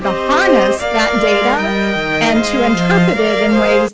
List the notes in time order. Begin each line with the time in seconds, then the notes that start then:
0.00 C4 G4 C5 D#5
0.79 A#3 A#4 D5 F5
1.18 G#3
1.56 G3 D#5 G5
1.95 D#3
2.32 G#3 C5 F5
2.74 F3
3.12 A#3 A#4 D5
3.51 G#4 C5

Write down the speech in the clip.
to harness that data and to interpret it in ways